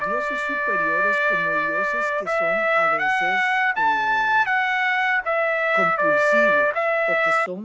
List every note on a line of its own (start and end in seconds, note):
0.00 2.25 D5
2.25 2.98 E5
2.98 3.73 F#5
3.75 4.46 A5
4.46 5.21 F#5
5.25 5.97 E5
5.97 6.72 D5
6.74 7.46 E5